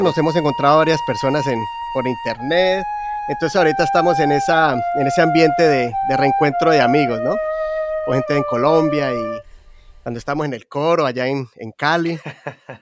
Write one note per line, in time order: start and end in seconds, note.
0.00 2.35 A#5
2.36 3.54 G#5
3.55 4.71 G5
4.71 5.88 F5
5.91 6.50 G5
6.50 7.09 F5
7.09 8.25 D#5
8.25 9.43 D5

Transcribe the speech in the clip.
Nos hemos encontrado varias personas en, por internet. Entonces ahorita estamos en, esa, en ese ambiente de, de reencuentro de amigos, ¿no? Con gente en Colombia y cuando estamos en el coro allá en, en Cali.